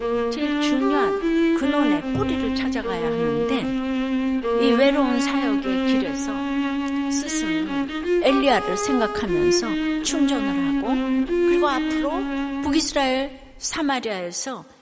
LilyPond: \new Staff \with { instrumentName = "viola" } { \time 4/4 \tempo 4 = 149 ais4 d'4 g'4 e'4 | d'4 c'2 ais4~ | ais4 c'2 ais4 | cis'2 c'4 cis'4~ |
cis'2 dis'4 cis'8 dis'8 | f'8 g'8 gis'2 f'4 | dis'4 cis'2 c'4 | f'4 dis'4 cis'2 | }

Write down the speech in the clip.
제일 중요한 근원의 뿌리를 찾아가야 하는데 이 외로운 사역의 길에서 스승 엘리야를 생각하면서 충전을 하고 그리고 앞으로 북이스라엘 사마리아에서